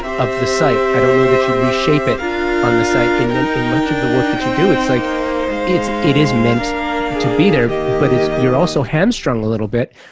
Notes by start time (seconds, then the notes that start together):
0.00 C4 G4 E5
0.06 C5
2.17 D4 F4 A#4 F5
3.29 D#4 G5
3.84 D4
4.39 C4 C5
4.93 A#3
5.49 G#3 F5
6.56 A#3 D4 A#4
7.13 G#4
7.66 D#3 A#3 G4 D#5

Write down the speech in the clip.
of the site. I don't know that you'd reshape it on the site. In in much of the work that you do, it's like it's it is meant to be there, but it's you're also hamstrung a little bit